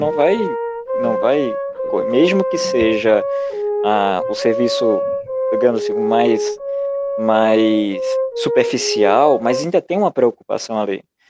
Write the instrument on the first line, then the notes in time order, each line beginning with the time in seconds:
horn
0.02 A#4
0.86 C5
1.29 C#5
1.75 C5
3.07 C#5
3.50 G#4
3.92 A#4
4.16 C5
4.36 C#5
5.26 C5
5.69 G#4
6.56 C#5
7.90 C5
8.31 A#4
8.76 G#4
9.18 C#5
9.42 C5